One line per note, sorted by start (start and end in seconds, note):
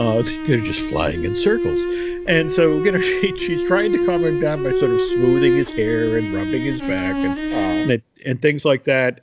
0.00 1.12 D#4
1.12 2.25 F4
2.27 3.38 F#4
3.38 4.51 F4
4.55 5.07 F#4
5.07 5.64 F4
5.68 6.79 D#4
6.79 7.36 C#4
7.36 7.90 D#4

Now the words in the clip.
Uh, they're just flying in circles. And so, you know, she, she's trying to calm him down by sort of smoothing his hair and rubbing his back and and, and, things like that.